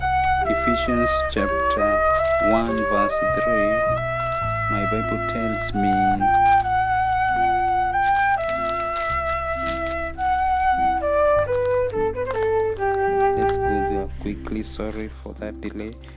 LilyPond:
\new Staff \with { instrumentName = "flute" } { \time 4/4 \tempo 4 = 136 fis''4 e''4 dis''4 cis''4 | dis''4 e''4 cis''4 dis''4~ | dis''4 e''2.~ | e''4 fis''4 g''4 fis''4~ |
fis''2 g''4 e''4~ | e''2. fis''4~ | fis''4 d''4 b'4 a'8 b'16 c''16 | a'4 g'2. | }